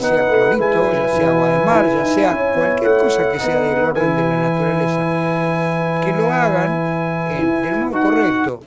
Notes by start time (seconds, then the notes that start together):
0.00 B3 D#4 B4 F#5
0.28 A3
0.57 G#3 E4 G#5
0.83 F#3
1.13 E3
1.71 E4
1.99 D#4
2.30 C#4 C#5
2.54 B3
2.81 A3 F#5
3.38 B3 D#4 B4
3.94 E3 E4 G#5
7.38 E4
7.91 D#4 F#4 F#5